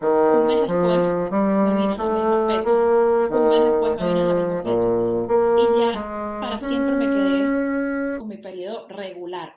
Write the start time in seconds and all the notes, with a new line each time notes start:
0.01 D#3
0.67 F3
1.30 G3
1.97 A3
2.64 A#3
3.29 D#3
3.99 F3
4.63 A#2
5.27 A#3
5.93 G#3
6.60 C#4